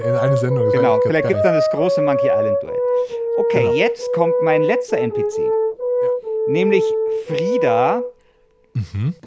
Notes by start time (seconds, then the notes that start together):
0.00 C#5
0.47 B4
1.15 C#5
1.33 D#5
1.76 C#5
2.65 B4
3.09 A#4
3.99 B4
4.89 A4
5.10 G#4
5.31 A4
5.78 B4
6.23 A4
7.26 B4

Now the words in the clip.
in eine Sendung. Das Genau, vielleicht gibt es geil. dann das große Monkey Island-Duell. Okay, Genau. jetzt kommt mein letzter NPC. Ja. Nämlich Frieda, Mhm.